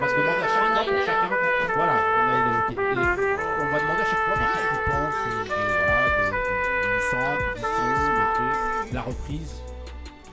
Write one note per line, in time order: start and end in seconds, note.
0.00 0.42 B4
0.42 0.84 A4
0.86 1.06 G4
1.06 1.27 A4
1.30 1.68 B4
1.68 2.73 A4
2.76 2.95 G4
2.95 3.16 F4
3.17 3.37 G4
3.37 5.48 A4
5.49 6.31 D5
6.31 7.58 B4
7.62 8.89 A4